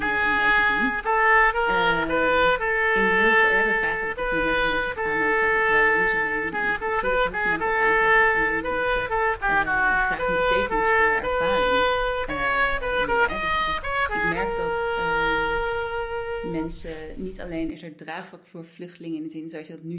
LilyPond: \new Staff \with { instrumentName = "oboe" } { \time 4/4 \tempo 4 = 115 gis'2 a'4 ais'4 | b'4 a'2. | b'4. a'2~ a'8~ | a'8 gis'8 a'8 b'8 gis'8 a'4.~ |
a'8 b'4 a'8 g'8 fis'4 b'8~ | b'8 a'4 b'2 cis''8~ | cis''8 b'8 ais'8 dis''4 cis''8 gis'8 ais'8~ | ais'1 | }